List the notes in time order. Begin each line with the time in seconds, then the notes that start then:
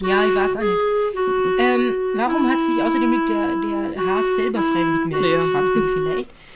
0.01 F#4
0.57 G#4
1.13 F#4
2.25 E4
3.95 F#4
4.53 E4
5.09 F#4